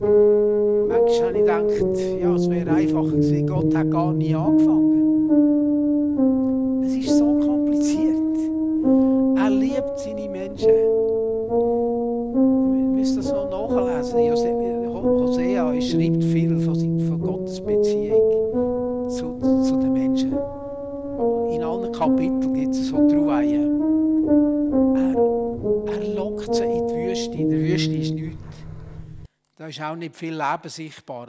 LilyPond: \new Staff \with { instrumentName = "tuba" } { \time 4/4 \tempo 4 = 68 gis4 ais8 gis8 fis8 f8 dis8 d8 | dis4 dis'4 d'4 c'4 | d'4 dis'4 c'4 cis'4 | a4 ais4 c'4 cis'8 b8 |
ais4 b4 e4. fis8 | gis8 a8 b4 c'4 cis'4 | ais4 c'4 d'4 dis'8 d'8 | c'8 ais8 gis4 ais4 dis4 | }